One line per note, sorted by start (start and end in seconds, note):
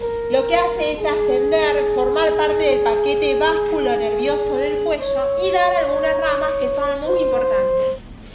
0.00 0.97 A#4
0.97 4.97 G#4
4.98 6.98 C#5
7.05 7.99 C5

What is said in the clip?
lo que hace es ascender, formar parte del paquete básculo nervioso del cuello y dar algunas ramas que son muy importantes.